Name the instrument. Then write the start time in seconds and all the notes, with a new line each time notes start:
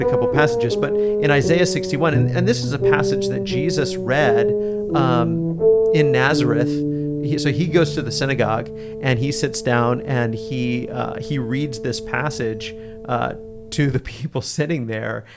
tuba
0.00 B3
0.35 A#3
0.69 G#3
1.42 F#3
2.12 B2
2.80 G3
3.49 F#3
4.19 G#3
4.88 E3
5.59 A3
6.28 D3
7.67 A3